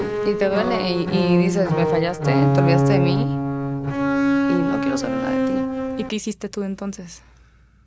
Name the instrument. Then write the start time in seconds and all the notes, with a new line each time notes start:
double bass
0.00 G#3
0.54 F#3
1.11 F3
1.68 D#3
2.23 C#3
3.90 C#4
4.99 C4